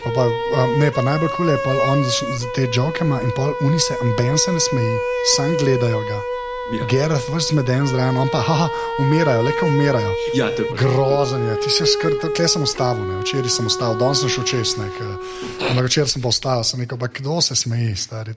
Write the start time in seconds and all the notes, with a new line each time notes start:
0.00 A#4
0.92 C#5
2.41 B4
7.79 A#4
10.77 G#4
12.76 F#4